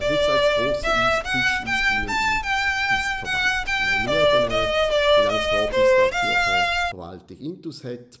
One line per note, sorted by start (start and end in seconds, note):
0.01 0.82 D5
0.82 1.23 E5
1.24 1.65 F#5
1.65 2.06 G5
2.07 2.42 A5
2.42 3.24 G5
3.24 3.65 F#5
3.66 4.06 G5
4.06 4.47 D5
4.50 4.90 D#5
4.90 5.29 D5
5.29 5.70 D#5
5.72 6.11 C5
6.11 6.92 F5